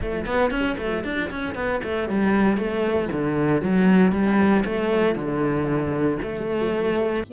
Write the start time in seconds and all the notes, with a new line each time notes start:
0.01 A3
0.25 B3
0.50 C#4
0.78 A3
1.04 D4
1.30 C#4
1.54 B3
1.83 A3
2.09 G3
2.57 A3
3.11 D3
3.62 F#3
4.12 G3
4.65 A3
5.15 D3
6.22 A3